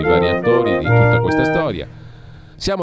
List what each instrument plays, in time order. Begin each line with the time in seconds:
0.00 tuba F3, horn C4, saxophone A4, trumpet F5
0.21 trumpet D#5
0.42 tuba A#3, horn A#3, saxophone F4, trumpet D5
0.63 horn C4, trumpet D#5
0.82 tuba A#2, horn D4, saxophone A#4, trumpet F5
1.23 tuba D#3, horn D#4, trumpet G5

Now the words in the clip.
i vari attori di tutta questa storia. Siamo